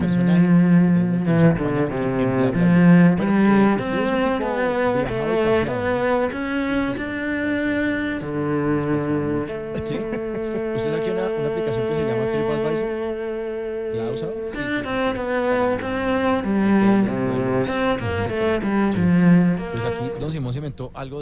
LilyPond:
\new Staff \with { instrumentName = "cello" } { \time 4/4 \tempo 4 = 95 f2 e8 d8 c4 | f4 g4 c'4 b4 | a4 b4 cis'4 d'4~ | d'4 d2 a4~ |
a1~ | a2. d'8 c'8 | b4 c'4 g4 c4 | c'8 ais8 a8 g8 f4 ais4 | }